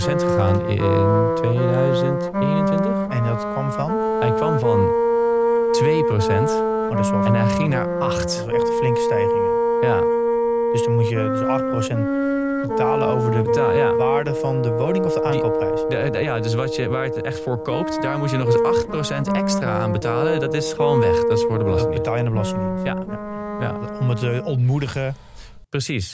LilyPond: \new Staff \with { instrumentName = "bassoon" } { \time 4/4 \tempo 4 = 78 f4 e4 f4 g4 | gis4 a4 ais2 | a4 g4 f4 ais4~ | ais2~ ais8 c'4 cis'8~ |
cis'8 a4 ais4 dis4.~ | dis2. dis'4 | ais8 gis8 g8 f8 dis4 ais4 | dis4 fis4 gis2 | }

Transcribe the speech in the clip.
gegaan in 2021. En dat kwam van? Hij kwam van 2% Oh, dat is wel, en hij ging naar dat 8. is wel echt een flinke stijging. Ja, Dus dan moet je dus 8% betalen over de betaal, ja. waarde van de woning of de aankoopprijs. De- de- ja, dus wat je, waar het echt voor koopt, daar moet je nog eens 8% extra aan betalen. Dat is gewoon weg. Dat is voor de Dat belastingdienst. betaal je aan de Belastingdienst. Ja. Ja. Ja, Om het te ontmoedigen precies.